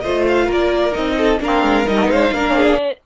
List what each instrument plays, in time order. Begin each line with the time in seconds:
0.00 cello A3, viola F4, violin C5 D#5
0.27 violin F5
0.46 cello A#3, violin A#4
0.52 violin D5
0.91 cello C4, viola D#4, violin D#5
1.17 violin A4
1.40 cello A#3, viola D4, violin A#4 F5
1.62 cello G#3
1.87 cello G3, viola D#4, violin D#5
2.07 cello G#3, violin C5 F5
2.32 cello A#3, viola D4, violin A#4
2.57 violin G#4